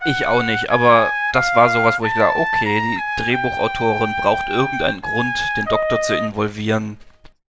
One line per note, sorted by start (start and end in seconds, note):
0.00 0.67 F#5
0.68 1.33 G#5
1.33 2.00 F5
2.02 2.65 A5
2.65 2.98 A#5
2.98 3.31 G#5
3.32 4.98 G5
5.02 5.66 G#5
5.66 6.32 D#5